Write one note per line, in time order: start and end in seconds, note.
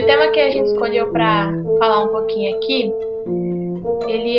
0.00 0.52 A3
0.53 1.08 G#3
1.11 1.64 E3
1.64 3.26 A3
3.26 3.80 F3
3.84 4.37 A#3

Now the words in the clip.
o tema que a gente escolheu para falar um pouquinho aqui, ele